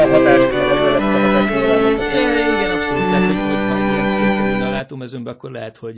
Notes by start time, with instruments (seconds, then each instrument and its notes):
0.00 cello C3, viola E4, violin G4 C5
0.49 cello B3, viola D4, violin F#4 D5
0.79 cello A3
0.97 cello G3, violin B4 E5
1.47 cello A3, viola C#4, violin A4
1.97 cello D4, viola D4, violin F#5
2.95 cello F#3, violin A5
3.33 cello G3, violin B4 G5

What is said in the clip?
a hatást, mert ezzel lehetett a hatás jól rámutatni. Ja, igen, abszolút, tehát hogy, hogyha egy ilyen cég kerülne a látómezőnbe, akkor lehet hogy,